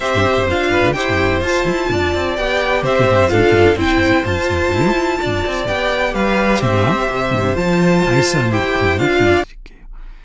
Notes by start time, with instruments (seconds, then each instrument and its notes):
0.00 cello C4, viola G4, violin C5 E5
0.49 cello D4, viola F4, violin F5
0.70 violin B4
0.92 cello E4, viola G4, violin C5 G5
1.41 cello F4, viola F4, violin A5
1.64 cello E4
1.91 cello D4, violin D5
2.15 cello C4
2.36 cello B3, viola G4, violin G5
2.83 cello C4, violin C5 E5
3.28 cello D4, viola F4, violin A4 F5
3.75 cello C4, viola E4, violin C5 G5
4.24 viola F4, cello F4, violin A5
4.72 cello E4
5.20 cello D4, violin D5
5.46 cello C4
5.66 cello B3, viola G4, violin G5
6.13 cello G3, violin B4 F5
6.61 cello C4, violin C5 E5
7.09 cello C3
7.54 cello F3, viola F4, violin A5
8.04 cello F4
8.51 cello E4, viola G4, violin G5
8.97 cello D4, viola F4, violin F5
9.22 violin D5